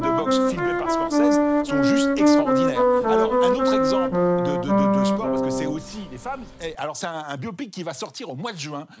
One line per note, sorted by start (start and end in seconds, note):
0.00 0.24 E4
0.24 0.51 C4
0.56 0.83 F4
0.84 1.10 E4
1.10 1.65 D4
1.67 2.17 C#4
2.17 2.44 D4
2.44 2.71 C4
2.74 3.01 B3
3.02 3.28 A3
3.28 3.55 B3
3.57 4.10 C4
4.10 4.65 F3
4.66 5.20 G3
5.20 5.74 C3